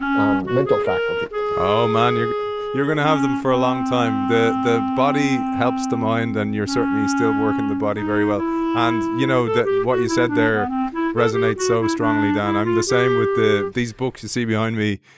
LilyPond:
\new Staff \with { instrumentName = "clarinet" } { \time 4/4 \tempo 4 = 140 cis'4 fis'8 gis'8 ais'4 gis'4~ | gis'2. cis'4 | c'1~ | c'2.~ c'8 cis'8~ |
cis'2~ cis'8 dis'4 e'8~ | e'2 a'8 g'8 fis'8 e'8 | d'8 b8 c'8 e'8 a'8 g'8 fis'8 e'8 | d'4 e'8 f'8 g'2 | }